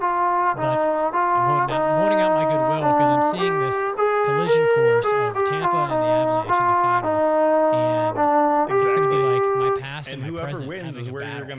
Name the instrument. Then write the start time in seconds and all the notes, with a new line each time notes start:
trombone
0.00 F4
0.57 D#4
1.13 F4
1.70 D#4
2.80 D4
3.38 G4
3.97 G#4
4.46 A#4
5.03 G#4
5.34 G4
5.63 F4
5.89 D#4
6.48 F4
7.03 D#4
8.16 D4
8.69 G4